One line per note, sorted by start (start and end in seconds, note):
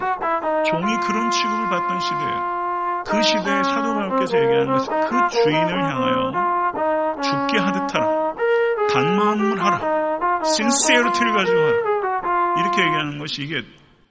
0.00 0.18 F#4
0.22 0.42 E4
0.42 0.82 D#4
0.82 3.06 F4
3.08 3.44 D#4
3.44 4.06 C#4
4.08 4.29 C4
4.29 4.65 A#3
4.65 4.86 C4
4.90 5.10 D#4
5.11 5.31 F4
5.33 5.51 A#3
5.51 5.71 D#4
5.73 5.93 C#4
5.93 6.33 C4
6.33 6.74 F4
6.76 7.16 D#4
7.16 7.94 C#4
7.94 8.35 D#4
8.38 8.76 A#4
8.76 9.38 G#4
9.38 9.59 G4
9.59 9.80 F4
9.80 10.20 D#4
10.20 10.40 F4
10.40 10.60 D#4
10.60 10.80 C#4
10.83 11.02 D#4
11.02 11.43 F4
11.43 11.84 A#4
11.84 12.02 G#4
12.02 12.23 F#4
12.23 13.05 F4